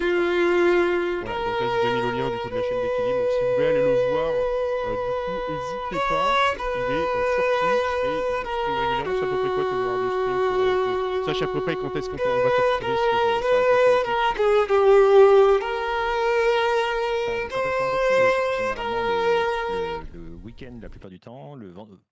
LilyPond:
\new Staff \with { instrumentName = "violin" } { \time 4/4 \tempo 4 = 96 f'2 ais'2 | b'1~ | b'4. cis''4 b'4.~ | b'4. ais'4 fis'4.~ |
fis'2.~ fis'8 b'8~ | b'8 ais'4 b'4 ais'8 gis'8 g'8~ | g'4 ais'2. | c''2 ais'2 | }